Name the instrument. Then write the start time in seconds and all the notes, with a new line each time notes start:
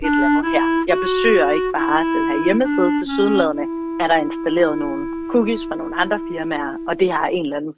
clarinet
0.02 D4
0.42 E4
0.87 F#4
1.74 E4
2.60 D4
3.04 C#4
3.47 E4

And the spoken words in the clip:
et eller andet her. Jeg besøger ikke bare den her hjemmeside til sydenladende, er der installeret nogle cookies fra nogle andre firmaer, og det har en eller anden